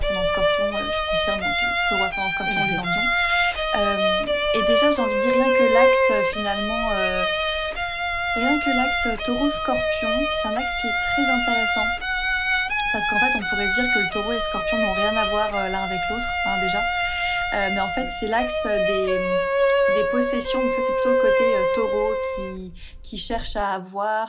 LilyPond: \new Staff \with { instrumentName = "violin" } { \time 4/4 \tempo 4 = 85 d''4 dis''4 f''4 g''4 | f''4 dis''4 d''4 c''4~ | c''4 dis''2 f''4~ | f''4 dis''2 f''4~ |
f''4 fis''4 gis''4 fis''4 | dis''2 f''2~ | f''2 dis''4 cis''4~ | cis''4 c''2. | }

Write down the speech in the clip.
son scorpion, euh, je confirme, donc euh, taureau ascendant scorpion, lui dans le lion. Euh, et déjà, j'ai envie de dire rien que l'axe, euh, finalement, rien que l'axe taureau-scorpion, c'est un axe qui est très intéressant. Parce qu'en fait, on pourrait se dire que le taureau et le scorpion n'ont rien à voir l'un avec l'autre, hein, déjà. mais en fait, c'est l'axe des des possessions. Donc ça, c'est plutôt le côté euh, taureau qui qui cherche à avoir.